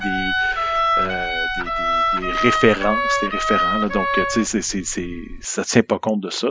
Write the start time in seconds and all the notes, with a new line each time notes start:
0.00 F#5
0.55 E5
1.08 F#5
1.65 E5
2.21 D#5
2.79 C#5
3.30 D#5
3.89 C#5